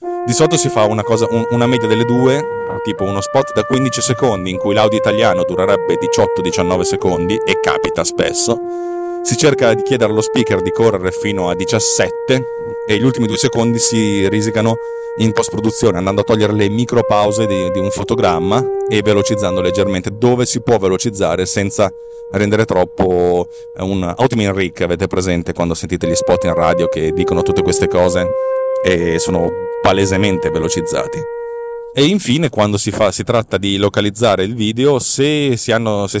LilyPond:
\new Staff \with { instrumentName = "horn" } { \time 4/4 \tempo 4 = 60 f'4 ais'2 d''4~ | d''8 c''4 ais'4 a'16 g'16 a'4 | f'4. g'8 a'4 ais'4~ | ais'1~ |
ais'4 c''4 g'4 c''4 | ais'1~ | ais'2 c''4 g'4 | c''4 ais'2. | }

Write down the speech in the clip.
Di solito si fa una, cosa, un, una media delle due, tipo uno spot da 15 secondi in cui l'audio italiano durerebbe 18-19 secondi, e capita spesso. Si cerca di chiedere allo speaker di correre fino a 17 e gli ultimi due secondi si risicano in post produzione andando a togliere le micro pause di, di un fotogramma e velocizzando leggermente dove si può velocizzare senza rendere troppo eh, un Outmin Rick avete presente quando sentite gli spot in radio che dicono tutte queste cose e sono palesemente velocizzati. E infine, quando si, fa, si tratta di localizzare il video, se si, hanno, se